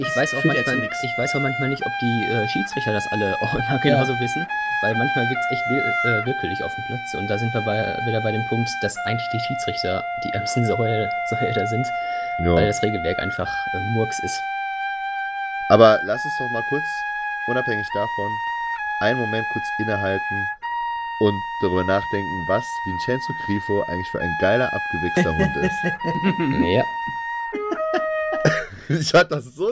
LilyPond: \new Staff \with { instrumentName = "trumpet" } { \time 4/4 \tempo 4 = 67 dis''4 f''4 g''4 gis''4 | g''4 gis''8 g''8 f''4 g''4~ | g''2 f''2~ | f''2. g''4~ |
g''2 gis''2 | ais''4 gis''2 ais''4~ | ais''2. gis''4~ | gis''4 ais''4.~ ais''16 gis'16 dis''4 | }